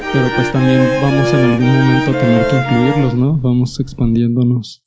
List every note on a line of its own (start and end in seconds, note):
0.00 0.26 D#4
0.00 0.29 G4
0.00 0.57 A#4
0.00 0.52 G5
0.29 0.54 D4
0.29 0.52 F4
0.52 1.06 C4
0.52 1.04 D#4
0.52 1.08 C5
0.52 1.59 G#5
1.08 1.58 A#3
1.08 1.59 F4
1.08 1.60 D5
1.58 2.10 D#4
1.58 2.63 D#4
1.58 2.10 A#4
1.58 2.11 G5
2.10 2.62 A3
2.10 2.62 C5
2.10 3.16 F5
2.62 3.14 A#3
2.62 3.18 D4
2.62 3.16 A#4